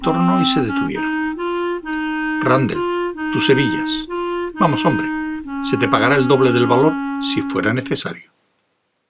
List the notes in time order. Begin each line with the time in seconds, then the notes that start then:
0.01 C4
0.66 C#4
0.93 D#4
1.35 F4
1.82 D#4
2.71 F4
3.14 D#4
4.07 F4
4.52 D#4
5.43 C#4